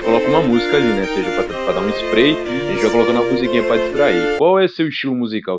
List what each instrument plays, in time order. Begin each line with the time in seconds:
0.00 cello C4, viola D#4, violin A4 C5
0.50 cello D4, viola F4, violin A#4 F5
1.00 cello D#4, viola D#4, violin G5
1.22 cello D4, viola F4, violin F5
1.49 cello C4, viola G4, violin C5 D#5
1.71 cello A#3
1.97 cello A3, viola F4
2.44 cello A#3, violin A#4 D5
3.43 cello A3, violin C5
3.90 cello D4, violin A4 F5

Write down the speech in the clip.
coloca uma música ali, né? Seja para dar um spray, Isso. a gente vai colocando uma musiquinha para distrair. Qual é seu estilo musical?